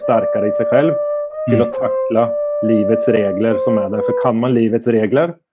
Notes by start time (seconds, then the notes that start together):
0.00 D5
1.30 D#5
1.50 D5
1.71 C5
2.17 D5
3.47 C5
3.89 B4